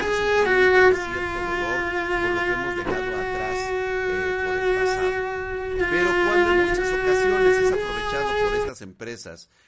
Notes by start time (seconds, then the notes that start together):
0.00 G#4
0.45 F#4
0.92 F4
2.90 F#4
5.80 F4
6.77 F#4
7.72 G#4